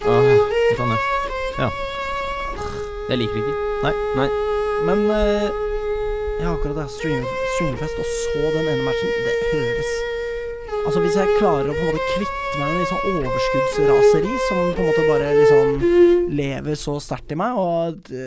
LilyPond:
\new Staff \with { instrumentName = "viola" } { \time 4/4 \tempo 4 = 118 gis'4 ais'8 cis''4 c''8 cis''4~ | cis''4 gis'2.~ | gis'1~ | gis'4.~ gis'16 ais'8 c''4 ais'8.~ |
ais'1~ | ais'4 gis'2 ais'8 c''8 | cis''2 c''4 gis'4 | c''4 ais'4 a'4 f'4 | }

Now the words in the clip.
Ah. Det kan det. Ja. jeg liker det ikke. Men uh, jeg har akkurat stream, Streamfest og så den ene matchen, det høres Altså Hvis jeg klarer å på en måte kvitte meg med mye sånn overskuddsraseri som på en måte bare liksom lever så sterkt i meg, og at